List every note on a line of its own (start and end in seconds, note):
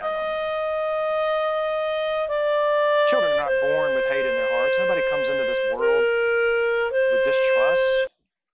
0.00 2.28 D#5
2.28 3.43 D5
3.46 5.76 C5
5.78 6.91 A#4
6.91 8.06 C5